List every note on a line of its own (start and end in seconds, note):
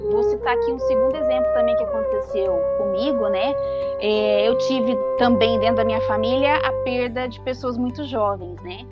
0.00 0.37 G#4
0.40 0.77 A#4
0.78 1.14 C5
1.14 1.87 D#5
1.87 2.05 C#5
2.05 2.23 C5
2.27 4.12 C#5
4.13 7.09 C5